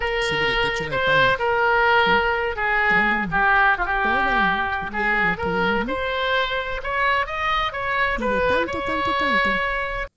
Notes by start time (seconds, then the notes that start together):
0.00 A#4
0.91 C5
1.38 A#4
2.56 G#4
3.31 G4
3.77 F4
3.85 G4
4.92 G#4
5.37 A#4
5.87 C5
6.83 C#5
7.26 D#5
7.72 C#5
8.20 B4
8.66 C#5